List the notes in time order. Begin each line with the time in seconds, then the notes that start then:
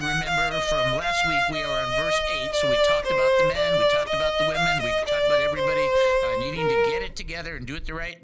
0.00 F#5
0.25 F5
0.50 D#5
1.01 F5
1.51 D#5
2.52 D5
3.04 C5
3.55 D5
4.06 D#5
4.54 F5
4.79 D#5
5.06 D5
5.55 C5
6.55 A#4